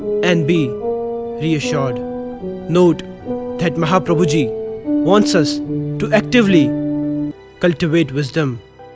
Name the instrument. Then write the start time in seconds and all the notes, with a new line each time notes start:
tuba
0.00 G#3
0.80 A#3
1.62 B3
2.40 F#3
3.26 B3
4.06 A3
4.84 D4
5.65 D3
6.49 D4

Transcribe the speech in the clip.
and be reassured. Note that Mahaprabhuji wants us to actively cultivate wisdom